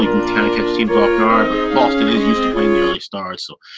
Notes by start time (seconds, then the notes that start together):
0.00 A#2 D4 F4 A#4
0.87 A#3 F4 A#4 C#5
1.27 C4 D#4 D#5
1.49 G#4
1.69 C#4 F5
1.92 C#4
2.12 G#3 D#5
2.33 C4
2.51 C#3 F4 C#5